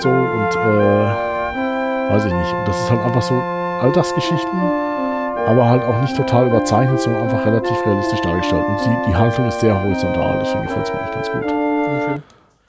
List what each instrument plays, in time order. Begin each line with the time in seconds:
0.00 tuba F3, trombone F4, horn A4, trumpet F5
0.77 tuba A#3, horn D5, trumpet G5
1.54 tuba C4, trombone E4, horn C5
2.28 tuba F3, trombone F4, trumpet A5
3.84 tuba F4
4.22 tuba E4
4.56 tuba D4, horn D5
4.95 tuba C4
5.35 tuba A#3, trumpet G5
6.07 tuba C4, trombone E4, horn C5
6.49 tuba D4, trombone F4
6.87 tuba E4, trombone G4
7.25 tuba C4, trombone E4
7.60 tuba F4, trombone F4, trumpet A5
8.02 tuba E4
8.37 tuba D4, horn D5
8.79 tuba C4
9.14 tuba A#3, trumpet G5
9.86 tuba C4, trombone D#4, horn C5
10.65 tuba C#4, trombone E4, horn A#4
11.03 horn A4
11.41 tuba D4, trombone D4, trumpet F5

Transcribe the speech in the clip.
so und äh, weiß ich nicht. Und das ist halt einfach so Alltagsgeschichten, aber halt auch nicht total überzeichnet, sondern einfach relativ realistisch dargestellt. Und die, die Handlung ist sehr horizontal, deswegen gefällt es mir eigentlich ganz gut. Okay.